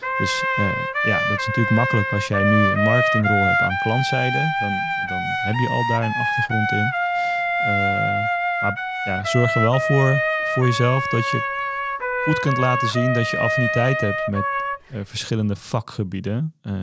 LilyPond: \new Staff \with { instrumentName = "trumpet" } { \time 4/4 \tempo 4 = 130 c''2 d''4 c''4~ | c''4 d''4 dis''4 f''4 | g''2. fis''4 | ais''4 gis''4 fis''4 f''4~ |
f''2. fis''4 | e''4 dis''2 cis''4~ | cis''2 b'4 cis''4 | dis''2. cis''4 | }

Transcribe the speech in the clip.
Dus uh, ja, dat is natuurlijk makkelijk als jij nu een marketingrol hebt aan klantzijde. Dan, dan heb je al daar een achtergrond in. Uh, maar ja, zorg er wel voor, voor jezelf dat je goed kunt laten zien dat je affiniteit hebt met uh, verschillende vakgebieden.